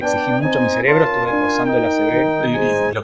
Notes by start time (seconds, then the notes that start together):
0.00 B3 D4 D5 G5
0.41 C4 D#4 C5 G#5
0.83 C#4 F4 A#4 A5
1.26 D4 G#5
1.65 D#4 G5
2.10 D#3
2.51 G#3 C5 G#5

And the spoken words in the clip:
exigí mucho a mi cerebro, estuve rozando el ACB. ¿Y, y lo